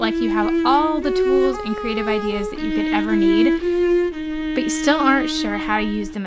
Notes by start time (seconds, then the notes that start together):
0.00 E4
1.02 F#4
1.53 G#4
2.56 D#4
3.08 E4
3.60 F4
4.12 D#4